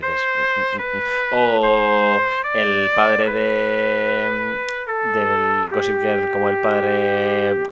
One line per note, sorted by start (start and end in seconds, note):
0.02 0.78 C5
0.78 1.59 B4
1.62 2.43 C5
2.43 3.24 D5
3.26 4.87 B4
4.87 5.68 A4
5.71 7.71 G4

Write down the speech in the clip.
dices? Mm, mm, mm. O el padre de... Del Gossip Girl, como el padre